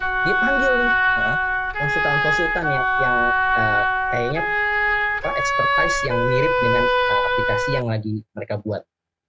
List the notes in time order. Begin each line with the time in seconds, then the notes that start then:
0.00 F#4
1.74 G#4
2.62 F#4
4.34 G#4
5.22 C#5
6.09 B4